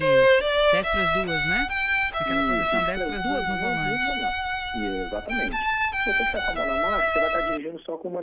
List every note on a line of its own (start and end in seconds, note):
0.00 0.40 C5
0.40 0.83 D5
0.83 1.25 E5
1.27 1.69 F#5
1.69 2.11 G5
2.13 2.93 E5
2.93 5.25 F#5
5.29 5.50 G5
5.51 5.92 A5
5.92 6.34 G5
6.36 6.55 F#5
6.55 7.57 E5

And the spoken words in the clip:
e... dez para as duas, né? Naquela isso, posição dez para as duas, duas no volante. Exatamente. Se você ficar com a mão na marcha, você vai estar dirigindo só com uma